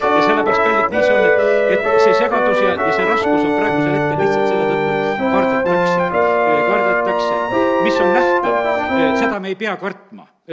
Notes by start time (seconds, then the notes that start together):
0.00 D4 F#4 A4 D5
0.44 C#4 E4 E5
0.91 B3 B4 D5 F#5
1.16 A3
1.36 G#3 E5
1.83 A3 A4 C#5
2.29 B3 F#4 B4 D5
2.55 G4
2.75 C#4 F#4 A4 E5
2.98 E4
3.21 D4 F#5
3.68 D3
4.15 G3 A#4 G5
5.18 C4 E4 C5
5.64 F3 F4 A5
5.99 G5
6.11 A#3 D5 F5
7.06 A#5
7.49 E4 G4 C5
7.94 F4 A5
8.18 F4
8.42 A#3 D5 G5
8.64 E4
8.76 D4
8.88 C4 E4 C5
9.09 A#4